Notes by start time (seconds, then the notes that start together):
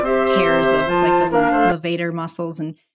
0.00 C4 G4 C5 E5
0.45 C3
0.85 F3 F4 A5
1.30 A#3 D4 A#4 F5
1.51 A3 C5